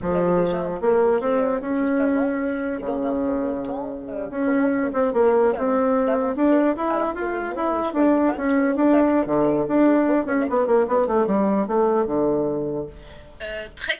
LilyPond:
\new Staff \with { instrumentName = "bassoon" } { \time 4/4 \tempo 4 = 149 f2 ais4 c'4 | cis'2. cis4~ | cis2~ cis8. cis'4~ cis'16~ | cis'16 c'8 ais4 c'2 d'16~ |
d'8. e'4 f'4 e'4 d'16~ | d'8. cis'4 d'4~ d'16 d4 | d'4. cis'8 b8 ais8 b8 a8 | g4 a4 d2 | }